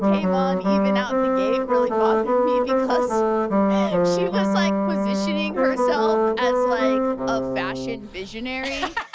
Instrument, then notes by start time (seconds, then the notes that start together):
bassoon
0.00 G3
0.21 F#3
0.63 G3
1.08 C4
1.67 B3
1.89 A3
2.24 B3
2.67 C4
2.87 B3
3.08 A3
3.49 G3
3.90 F3
4.31 G3
5.55 C4
5.75 B3
5.93 A3
6.38 B3
6.77 C4
7.16 C3